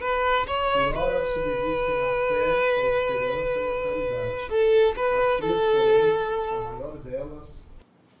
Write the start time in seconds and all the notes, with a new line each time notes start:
0.00 B4
0.47 C#5
0.95 B4
4.49 A4
4.96 B4
5.41 A4